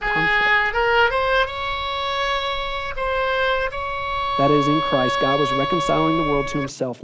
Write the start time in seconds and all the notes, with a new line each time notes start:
0.01 G#4
0.73 A#4
1.10 C5
1.46 C#5
2.96 C5
3.71 C#5